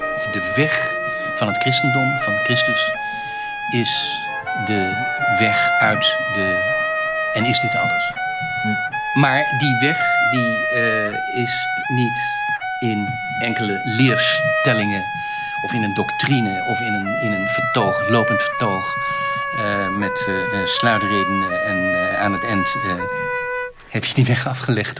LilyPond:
\new Staff \with { instrumentName = "trumpet" } { \time 4/4 \tempo 4 = 81 dis''2 f''4 dis''4 | gis''2 fis''4 f''4 | dis''2 f''4 fis''4 | gis''4 fis''8 f''8 dis''4 fis''4 |
gis''4 fis''2 dis''4 | gis''2 fis''4 e''4 | d''4 cis''2 b'4 | cis''4 dis''4 cis''4 b'4 | }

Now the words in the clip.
De weg van het christendom, van Christus, is de weg uit de. En is dit alles? Maar die weg die, eh, is niet in enkele leerstellingen of in een doctrine of in een, in een vertoog, lopend vertoog uh, met uh, sluitredenen en aan het eind heb je die weg afgelegd